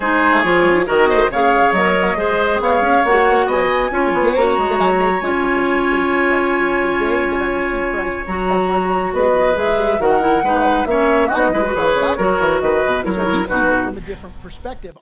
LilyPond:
<<
  \new Staff \with { instrumentName = "flute" } { \time 4/4 \tempo 4 = 138 c''4 cis''4 dis''4 f''4 | dis''2 f''4 fis''4 | gis''2 ais''2 | gis''1~ |
gis''2. ais''4~ | ais''4 dis''4 e''4 fis''4~ | fis''4 e''4 dis''4 cis''4~ | cis''4 dis''4 cis''4 b'4 | }
  \new Staff \with { instrumentName = "oboe" } { \time 4/4 gis'2 ais'8 c''8 cis''4~ | cis''4 c''4 cis''2 | dis''4 cis''2.~ | cis''1~ |
cis''1~ | cis''4 b'2 ais'4 | b'4 cis''4 fis'8 b'4. | ais'4 b'4 ais'4 fis'4 | }
  \new Staff \with { instrumentName = "clarinet" } { \time 4/4 dis'4 f'4 fis'4 gis'4 | ais'4 gis'2 fis'4~ | fis'4 f'4 fis'2 | f'1~ |
f'2. fis'4~ | fis'2 gis'4 fis'8 e'8 | dis'4 cis'4 dis'8 e'16 fis'16 gis'4 | fis'2 e'16 dis'16 e'8 dis'4 | }
  \new Staff \with { instrumentName = "bassoon" } { \time 4/4 gis4 f4 dis4 cis4 | fis4 gis4 b8 cis'8 ais4 | b4 cis'8 b8 ais8 gis8 fis4 | cis'1~ |
cis'2. fis4~ | fis4 b4 gis4 dis4 | gis4 ais4 b8 gis8 e8 cis8 | fis8 e8 dis8 b,8 fis4 b,4 | }
>>